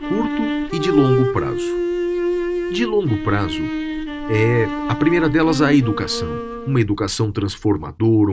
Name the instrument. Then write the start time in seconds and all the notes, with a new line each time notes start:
viola
0.00 D4
0.70 G4
1.34 F4
3.07 D#4
4.06 D4
5.44 C4
5.81 A#3